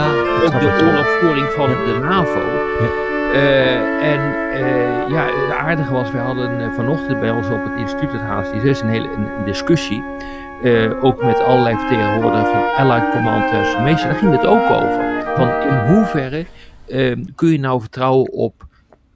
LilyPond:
<<
  \new Staff \with { instrumentName = "flute" } { \time 4/4 \tempo 4 = 118 d''4 g''4 e''2 | d''2. e''4~ | e''4 fis''4 gis''2~ | gis''1~ |
gis''1~ | gis''2 g''4 gis''4 | f''4 g''2 f''8. gis''16 | f''4.~ f''16 dis''2~ dis''16 | }
  \new Staff \with { instrumentName = "oboe" } { \time 4/4 ais'8 c''8 d''2 cis''4 | a'1~ | a'2 d''4 cis''4~ | cis''1~ |
cis''1~ | cis''2. c''4 | ais'2 c''4. gis'8 | ais'4. gis'8 g'2 | }
  \new Staff \with { instrumentName = "clarinet" } { \time 4/4 f'4 ais'4 a'4. g'8 | fis'2. e'4~ | e'4 fis'2 f'4~ | f'1~ |
f'1~ | f'2 ais'4 dis'4 | f'4 dis'2.~ | dis'8 c'8 d'4 ais2 | }
  \new Staff \with { instrumentName = "bassoon" } { \time 4/4 ais8 a8 g4 a4 a,4 | d2 d'4 cis'4~ | cis'4 d'4 b4 cis'4~ | cis'1~ |
cis'1~ | cis'4 c'4 ais4 c'4 | d'4 dis'8 d'8 c'8 ais8 gis8 f8 | ais4 ais,4 dis2 | }
>>